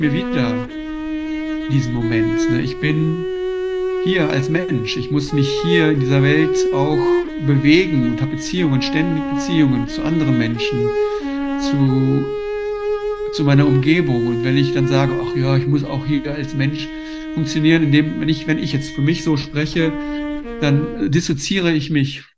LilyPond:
\new Staff \with { instrumentName = "viola" } { \time 4/4 \tempo 4 = 91 b4 dis'2 e'4 | fis'1 | gis'4 fis'4. f'8 dis'4~ | dis'4 cis'2 dis'4 |
gis'4 cis'4 gis'2~ | gis'8 fis'8 f'2. | dis'1~ | dis'2 d'4 ais4 | }